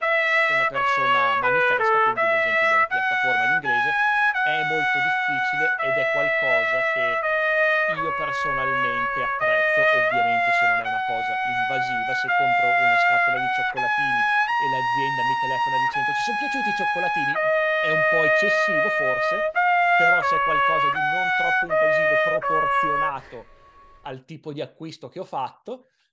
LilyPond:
\new Staff \with { instrumentName = "trumpet" } { \time 4/4 \tempo 4 = 83 e''4 cis''4 b'8 a'8 e''4 | fis''4 gis''4 fis''2 | e''2 dis''4 cis''4~ | cis''4 dis''4 f''4 fis''4~ |
fis''4 f''4. fis''8 gis''4 | ais''2 gis''2 | dis''2. f''4 | cis''4 fis''4 dis''4 cis''4 | }